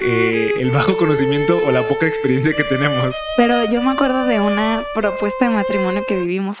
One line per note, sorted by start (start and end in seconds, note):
0.00 0.31 F#4
0.32 0.62 G#4
0.62 2.49 A4
2.51 3.10 D5
3.10 3.73 D#5
3.74 4.99 D5
5.01 6.26 C5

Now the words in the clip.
eh, el bajo conocimiento o la poca experiencia que tenemos. Pero yo me acuerdo de una propuesta de matrimonio que vivimos